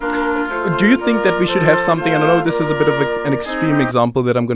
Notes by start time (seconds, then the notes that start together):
0.00 A#3 D4 F4 A#4
0.48 A3 F4 C5
0.99 A#3 A#4 D5
1.46 F3 A4 C5
1.96 A3 C5 F5
2.44 A#3 A#4 D5
3.44 C4 D#4 G#4 D#5
3.69 G4